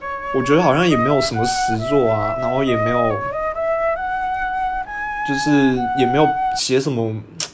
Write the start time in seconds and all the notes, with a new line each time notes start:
0.01 C#5
0.89 D#5
1.08 E5
1.33 F#5
1.78 E5
2.66 D#5
3.09 C#5
3.32 D#5
3.54 E5
3.95 F#5
4.85 G#5
5.74 F#5